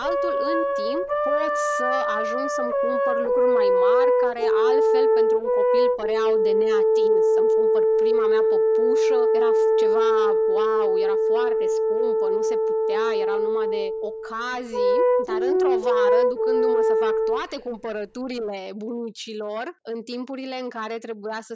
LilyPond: \new Staff \with { instrumentName = "horn" } { \time 4/4 \tempo 4 = 110 cis''2 d''2~ | d''4 cis''4 b'2 | a'2 b'4 a'4~ | a'1~ |
a'1~ | a'1~ | a'2. b'4 | fis'4 b'4 a'2 | }